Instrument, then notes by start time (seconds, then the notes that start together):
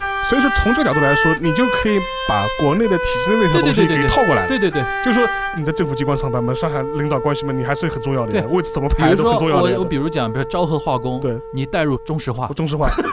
oboe
0.00 G4
0.91 A4
1.42 B4
1.86 C5
2.82 B4
3.76 A4
4.71 G4
5.60 A4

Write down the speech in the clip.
所以说，从这个角度来说，你就可以把国内的体制内那套东西给套过来了。对对对，就是说，你在政府机关上班嘛，上海领导关系嘛，你还是很重要的呀，位置怎么排都很重要的我我。比如讲，比如昭和化工，对，你带入中石化，中石化，